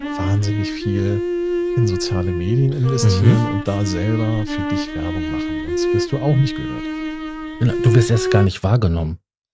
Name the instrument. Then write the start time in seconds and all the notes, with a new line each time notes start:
viola
0.00 D4
0.41 D#4
0.81 F4
2.83 A#3
3.23 D4
3.67 D#4
4.46 D4
4.86 D#4
5.67 F4
6.08 D#4
7.68 F4
8.10 F#4